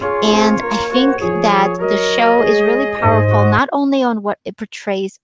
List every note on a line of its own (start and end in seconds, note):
0.00 0.29 C#4
0.00 0.89 F4
0.00 0.58 G#4
0.00 1.80 C#5
0.32 0.59 C4
0.58 1.19 A#3
0.58 0.89 A#4
0.90 1.20 F#4
0.90 1.17 C5
1.17 1.79 F3
1.17 1.78 G#4
1.17 2.97 C#5
1.78 2.39 F#3
1.78 2.37 A#4
1.78 3.59 D#5
2.37 2.99 G#3
2.37 3.27 G#4
2.98 3.59 G#2
2.98 3.58 C5
3.29 3.59 F#4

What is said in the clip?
And I think that the show is really powerful, not only on what it portrays